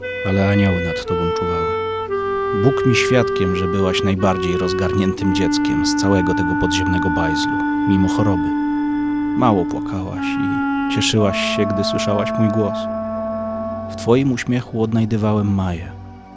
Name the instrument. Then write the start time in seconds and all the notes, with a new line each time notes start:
clarinet
0.00 B4
1.05 A4
2.08 G4
4.16 F#4
5.16 D4
10.12 C#4
11.14 A3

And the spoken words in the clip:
ale anioły nad tobą czuwały. Bóg mi świadkiem, że byłaś najbardziej rozgarniętym dzieckiem z całego tego podziemnego bajzlu, mimo choroby. Mało płakałaś i cieszyłaś się, gdy słyszałaś mój głos. W twoim uśmiechu odnajdywałem Maję.